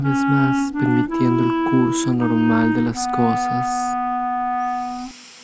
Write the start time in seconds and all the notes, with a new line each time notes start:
0.00 C#4
0.71 D4
1.07 E4
2.16 D#4
2.93 B3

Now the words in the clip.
vez más permitiendo el curso normal de las cosas.